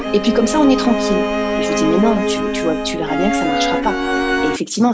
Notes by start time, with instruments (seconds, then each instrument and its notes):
0.00 cello G#3, viola C4, violin G#4 D#5
3.06 viola C#4, cello C#4, violin F5
3.44 cello B3
3.82 cello A#3, violin F#4 F#5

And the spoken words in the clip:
et puis comme ça, on est tranquille. Et je lui dis, mais non, tu, tu, vois, tu verras bien que ça ne marchera pas. Et effectivement,